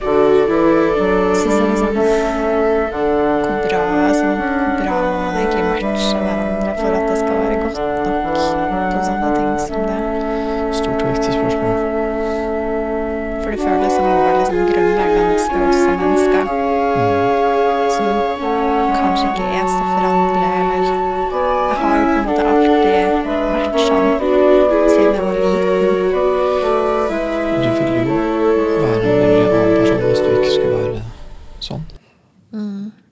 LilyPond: <<
  \new Staff \with { instrumentName = "flute" } { \time 4/4 \tempo 4 = 62 d''2 e''4 fis''4~ | fis''2 e''2 | fis''2 e''2~ | e''2 fis''4 gis''4~ |
gis''4 f''2 fis''4 | a''2 gis''4 fis''4 | e''4 d''4 cis''4 d''4 | e''4 cis''4 d''4 b'4 | }
  \new Staff \with { instrumentName = "viola" } { \time 4/4 a'1~ | a'4 b'2 a'4~ | a'1~ | a'2~ a'16 b'8. gis'4 |
cis''1~ | cis''2 d''8 e''8 a'4 | b'8 cis''8 fis'8 gis'8 ais'4 b'4~ | b'4 a'2. | }
  \new Staff \with { instrumentName = "viola" } { \time 4/4 fis'8 e'8 d'4 cis'4 d'4~ | d'2. cis'4 | d'2 cis'2~ | cis'2 fis'4 f'8 dis'8 |
f'8 fis'8 gis'2 cis'4 | fis'2~ fis'8 e'8 d'4~ | d'8 cis'8 d'8 e'8 fis'2 | e'2 d'8 e'8 fis'4 | }
  \new Staff \with { instrumentName = "bassoon" } { \time 4/4 d8 e8 fis8 g8 a4 d4 | d'8 cis'8 b8 a8 g4 a4 | d8 e8 fis8 d8 a2~ | a2 d'8 dis'8 f'4 |
cis'8 d'8 cis'2 a8 gis8 | fis2 b8 cis'8 d'4 | gis8 ais8 b4 fis4 b8 a8 | gis4 a8 gis8 fis4 d4 | }
>>